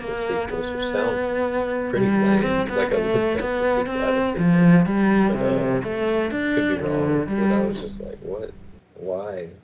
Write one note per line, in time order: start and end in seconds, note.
0.00 0.48 A#3
0.50 1.94 B3
1.94 2.42 G3
2.42 2.66 C4
2.69 2.90 B3
2.90 3.38 A3
3.40 3.86 B3
3.86 4.34 C4
4.37 4.86 F3
4.86 5.34 G3
5.34 5.82 C3
5.84 6.31 A3
6.31 6.79 D4
6.80 7.27 D3
7.27 7.75 G3